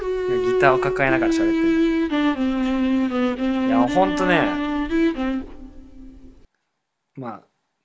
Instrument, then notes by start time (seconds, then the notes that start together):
viola
0.00 F#4
1.08 E4
2.10 D4
2.35 C4
3.09 B3
3.37 C4
3.87 D4
4.89 E4
5.15 C4